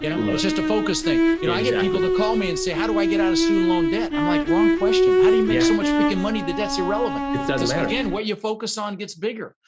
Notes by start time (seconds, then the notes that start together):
0.00 D#4
1.04 E4
1.36 F#4
2.74 E4
4.10 D4
4.46 E4
4.77 F#4
5.46 E4
5.80 D4
6.13 C#4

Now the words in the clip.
You know, it's just a focus thing. You know, Yeah, I get people to call me and say, How do I get out of student loan debt? I'm like, wrong question. How do you make Yeah. so much freaking money? The debt's irrelevant. It doesn't matter. again, what you focus on gets bigger.